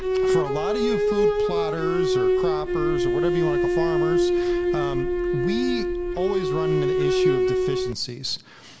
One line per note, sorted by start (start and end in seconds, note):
0.00 0.44 F#4
0.45 1.77 G#4
1.78 2.64 F#4
2.64 6.16 F4
6.16 7.92 F#4